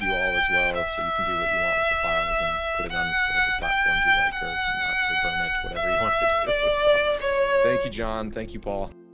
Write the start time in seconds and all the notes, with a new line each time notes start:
0.00 G5
0.74 E5
2.89 F#5
3.62 G5
4.31 F#5
5.75 E5
6.46 D5
7.20 C#5